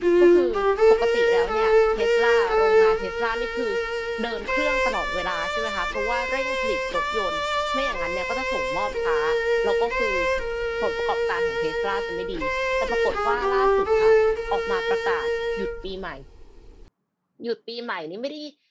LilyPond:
\new Staff \with { instrumentName = "viola" } { \time 4/4 \tempo 4 = 121 f'4 g'8 a'8 ais'4 a'4 | ais'4 a'4 ais'2~ | ais'4 c''4 d''2 | c''2 d''2 |
c''2 ais'2 | c''4 ais'2.~ | ais'4 c''4 ais'8 gis'8 g'4 | a'4 ais'2. | }